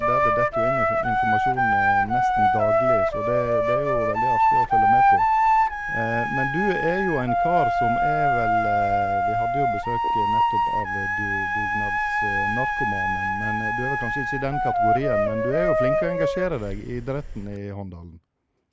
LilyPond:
\new Staff \with { instrumentName = "flute" } { \time 4/4 \tempo 4 = 116 d''4 e''4 fis''4 g''4 | fis''4 e''4 d''2 | a''4 g''4 a''4 gis''4~ | gis''2 f''2~ |
f''2. ais''4~ | ais''4 gis''2.~ | gis''1 | fis''8 f''8 dis''8 cis''8 dis''4 cis''4 | }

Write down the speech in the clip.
der det detter jo inn inf- informasjon uh, nesten daglig. Så det, det er jo veldig artig å følge med på. Uh, men du er jo en kar som er vel Vi hadde jo besøk nettopp av du, dugnadsnarkomanen. Men du er vel kanskje ikke i den kategorien. Men du er jo flink å engasjere deg i idretten i Håndalen.